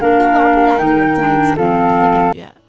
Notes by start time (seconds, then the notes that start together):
0.00 A#3 D4 A#4 F5
0.77 D#3 D#4 G5
1.18 D4
1.56 F3 C4 A4 F5